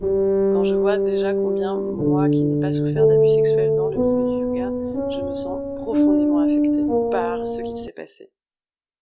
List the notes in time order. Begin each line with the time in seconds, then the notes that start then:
0.00 G3
1.99 D3
2.94 A3
3.95 B3
4.94 C#4
5.90 D4
6.88 A#3